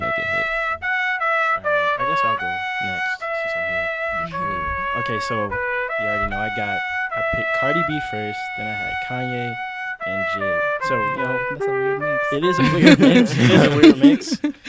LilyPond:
\new Staff \with { instrumentName = "trumpet" } { \time 4/4 \tempo 4 = 150 e''2 fis''4 e''4 | d''4 cis''4 fis''2 | e''2~ e''8. cis''4~ cis''16~ | cis''4.~ cis''16 b'4 e''4 fis''16~ |
fis''4.~ fis''16 e''2 fis''16~ | fis''1~ | fis''4 e''4 d''4 c''4 | b'4 g'4 d''4 c''4 | }